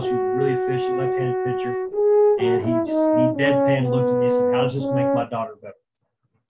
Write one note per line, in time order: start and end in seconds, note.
0.01 1.91 F#4
1.92 2.38 G#4
2.38 2.62 F#4
2.63 2.86 E4
2.86 3.33 D#4
3.33 3.78 C#4
3.78 4.74 B3
4.77 5.24 C#4